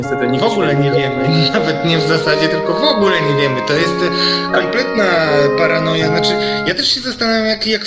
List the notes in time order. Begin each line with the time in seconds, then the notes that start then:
0.00 C#3 C#4 G#4 F5
0.74 C#4
1.15 C4
1.51 A#3 C#5
1.89 G#3 A#4
2.22 G3 D#4 D#5
2.64 C#5
2.99 G#3 G#4 C5
3.73 F3 C#4 C#5
4.47 F#3 A#4 D#5
5.23 G#3 C4 G#4
6.00 C#3 G#3 F5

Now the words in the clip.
niestety nikt W ogóle nie wiemy, nawet nie w zasadzie, tylko w ogóle nie wiemy. To jest e, kompletna paranoja. Znaczy, ja też się zastanawiam, jak, jak